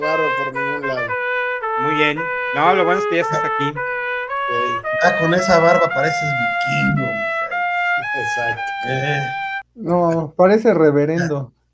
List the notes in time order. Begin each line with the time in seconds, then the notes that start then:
0.01 C5
0.54 B4
0.82 C5
0.95 D5
1.08 B4
1.61 A4
2.16 B4
2.65 G#4
3.20 A4
3.75 B4
4.28 C#5
4.83 D#5
5.37 E5
5.89 F5
6.95 E5
7.50 F5
8.01 G#5
8.56 G5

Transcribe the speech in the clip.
barba por ningún lado. Muy bien. No, lo bueno es que ya estás aquí. Ya con esa barba pareces vikingo, me cae. Exacto. Eh. no, parece reverendo.